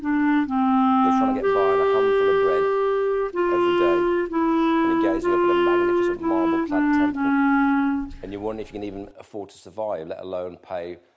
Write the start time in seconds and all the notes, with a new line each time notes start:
0.00 D4
0.46 C4
1.40 G4
3.32 F4
4.29 E4
5.20 F4
6.19 E4
6.67 D4
7.12 C#4